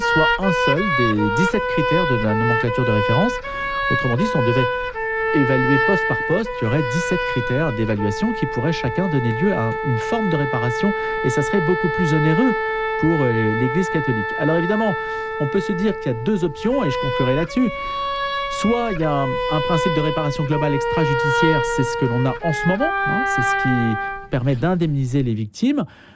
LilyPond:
\new Staff \with { instrumentName = "oboe" } { \time 4/4 \tempo 4 = 79 ais'8 b'8 cis''8 ais'8 b'4 a'8 b'8~ | b'8 cis''4 b'4 a'4.~ | a'8 b'2 a'4.~ | a'1~ |
a'1~ | a'2 b'4 cis''4~ | cis''4 b'2 ais'4~ | ais'4. gis'8 g'2 | }